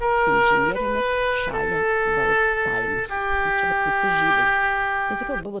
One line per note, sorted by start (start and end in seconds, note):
0.00 0.74 A#4
0.74 1.52 B4
1.52 3.08 A4
3.09 5.43 G4